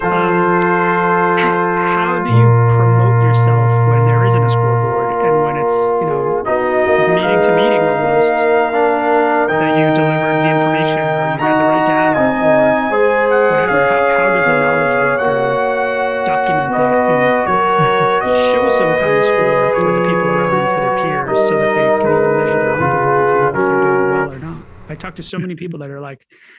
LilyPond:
<<
  \new Staff \with { instrumentName = "trumpet" } { \time 4/4 \tempo 4 = 79 c''2. d''4~ | d''1~ | d''8 dis''4 f''2~ f''8~ | f''8 g''2~ g''8 ais''4 |
gis''4. fis''8 f''2 | fis''2 dis''4 cis''4 | dis''2 cis''2 | dis''4 b'2 ais'4 | }
  \new Staff \with { instrumentName = "horn" } { \time 4/4 a'2. ais'4~ | ais'1 | gis'8 fis'4 b'4 ais'4.~ | ais'2. dis''4~ |
dis''4 c''4 cis''2~ | cis''2 b'4 ais'4 | b'1 | ais'2 gis'4 fis'4 | }
  \new Staff \with { instrumentName = "trombone" } { \time 4/4 f'1~ | f'1~ | f'8 dis'2. d'8~ | d'8 dis'2~ dis'8 fis'4 |
dis'4 gis'2. | fis'1~ | fis'4 gis'2 fis'4 | dis'2 f'4 cis'4 | }
  \new Staff \with { instrumentName = "tuba" } { \time 4/4 f2. ais,4~ | ais,2~ ais,8 ais4.~ | ais8 b8 ais8 gis4 ais4.~ | ais8 dis2~ dis8 dis'4 |
c'4 gis4 cis'4 b4 | ais2 b4 fis4 | b8 ais8 gis8 fis8 f4 fis4 | g4 gis4 cis4 fis4 | }
>>